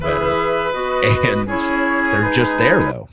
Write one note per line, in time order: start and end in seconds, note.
0.00 0.73 E3
0.00 0.72 G#4
0.00 1.46 B4
0.00 0.72 E5
0.72 1.46 B3
0.72 1.45 F#4
0.72 1.45 D#5
1.46 2.19 C#4
1.46 2.21 E4
1.46 2.92 G#4
1.46 2.21 C#5
2.20 2.92 G#3
2.20 2.92 D#4
2.20 2.92 B4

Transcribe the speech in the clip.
better. And they're just there, though.